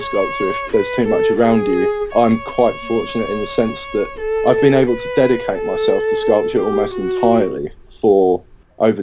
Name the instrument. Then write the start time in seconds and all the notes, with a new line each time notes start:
viola
0.00 C#5
0.72 B4
1.04 A4
1.39 G#4
2.10 C#5
4.17 A4
4.86 B4
5.54 A4
6.56 G4
6.90 F#4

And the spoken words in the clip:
sculptor if there's too much around you. I'm quite fortunate in the sense that I've been able to dedicate myself to sculpture almost entirely for over